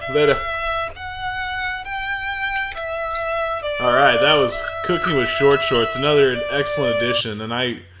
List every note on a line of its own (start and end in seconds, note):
0.00 0.90 E5
0.96 1.84 F#5
1.84 2.74 G5
2.74 3.62 E5
3.62 4.51 D5
4.51 6.30 E5
6.33 7.21 D5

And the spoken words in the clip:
Later. All right, that was cooking with short shorts. Another excellent addition, and I,